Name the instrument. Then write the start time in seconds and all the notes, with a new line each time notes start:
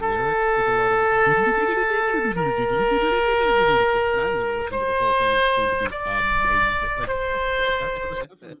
oboe
0.00 A4
2.35 A#4
4.71 C5
5.91 D5
7.07 C5